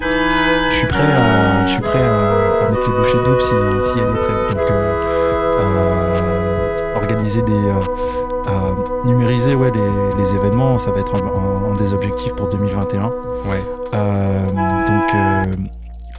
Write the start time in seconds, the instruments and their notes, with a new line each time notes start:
0.00 bassoon E3, clarinet D#4, oboe B4, flute G#5
0.89 bassoon F#3, clarinet C#4, oboe A#4, flute F#5
1.78 bassoon G#3, clarinet G#4, oboe B4, flute E5
2.28 bassoon A#3
2.71 bassoon B3, clarinet F#4, flute D#5
3.64 bassoon B2
4.11 clarinet A4
4.53 bassoon E3, clarinet G#4, flute E5
7.25 bassoon B3, clarinet D#4, flute F#5
14.54 bassoon E4, clarinet E4, flute G#5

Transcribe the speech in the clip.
je suis prêt à, je suis prêt à, à mettre les bouchées doubles si, si elle est prête. Donc, organiser des. euh, numériser ouais, les, les événements, ça va être un, un- un des objectifs pour 2021. Ouais. Euh, donc, euh,